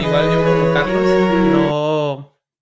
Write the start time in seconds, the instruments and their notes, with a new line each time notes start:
0.00 cello E3, viola G#4, violin B4 D#5
0.44 violin C#5
0.83 cello F#3, viola F#4, violin A#4
1.30 viola E4